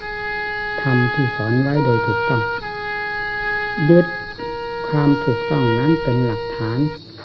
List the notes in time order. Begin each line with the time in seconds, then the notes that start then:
0.00 G#4
1.75 A#4
2.60 G#4
4.38 A#4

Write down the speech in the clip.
ธรรมที่สอนไว้โดยถูกต้องยึดความถูกต้องนั้นเป็นหลักฐาน